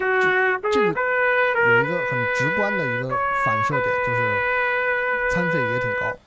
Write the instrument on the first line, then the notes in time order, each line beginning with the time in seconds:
trumpet
0.00 F#4
0.63 G#4
0.95 B4
1.54 A#4
1.83 B4
3.10 C#5
3.71 B4